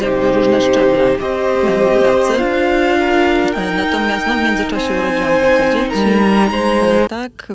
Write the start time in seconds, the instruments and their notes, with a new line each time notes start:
0.00 cello C3, viola D#4, violin G4 C5
1.18 cello C4, viola G4, violin C5 D#5
2.37 cello D4, viola F4, violin F5
2.99 violin A#4
3.52 cello D#4, viola D#4, violin G5
4.73 cello C4, violin C5 G#5
5.88 cello G3, violin A#4 A#5
6.50 cello G#3, violin C5